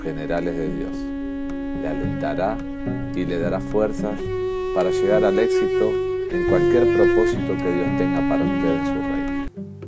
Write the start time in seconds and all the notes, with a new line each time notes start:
0.00 C#4
4.19 F#4
6.31 F4
7.36 C#4